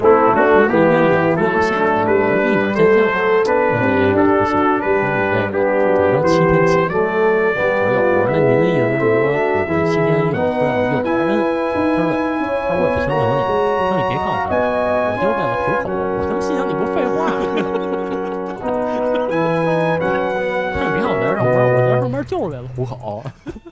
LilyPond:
<<
  \new Staff \with { instrumentName = "trumpet" } { \time 4/4 \tempo 4 = 87 e'8 fis'8 g'4 a'4 b'4 | c''4 b'4 a'4 b'4 | g'4 c''4 d''2 | e''2. fis''4 |
gis''2. ais''4~ | ais''4 gis''2 fis''4~ | fis''1 | gis''4 fis''4. e''8 dis''4 | }
  \new Staff \with { instrumentName = "horn" } { \time 4/4 c'8 d'8 e'4. d'4. | a'4. g'4 fis'8 g'4 | d'4 g'4 a'4 g'8 f'8 | e'4. fis'8 gis'4 b'4~ |
b'2 cis''2~ | cis''8 dis''16 f''16 dis''4 cis''8 b'8 ais'4~ | ais'2. b'4~ | b'2 ais'4 fis'4 | }
  \new Staff \with { instrumentName = "trombone" } { \time 4/4 a4 b4 a4. g8~ | g8 fis8 d'2. | b2 a4 b4~ | b4 c'8 d'8 e'4 dis'4 |
e'2. fis'4~ | fis'2 f'4 cis'4~ | cis'2. dis'4 | e'8 dis'8 cis'8 b8 cis'4 b4 | }
  \new Staff \with { instrumentName = "tuba" } { \time 4/4 a4 e4 fis4 g4 | a4 b8 c'8 d'4 g4~ | g8 fis8 e4 fis4 g4 | gis4 a4 e4 b4 |
e'4 dis'4 cis'8 b8 ais8 gis8 | fis4 b4 cis'4 fis4~ | fis2. b4 | e4 fis2 b,4 | }
>>